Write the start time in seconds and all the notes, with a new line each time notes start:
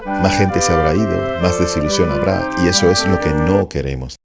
0.00 G3 D4 B4 G5
0.47 B3 G4 D5 F5
0.92 C4 C5 E5
1.38 F3 A4 D5
1.84 G3 G4 B4
2.07 F4
2.27 C3 D#4 G4 C5
2.70 G3 A#3 D5
2.97 A3 C4
3.18 A#3 D4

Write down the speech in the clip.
más gente se habrá ido, más desilusión habrá, y eso es lo que no queremos.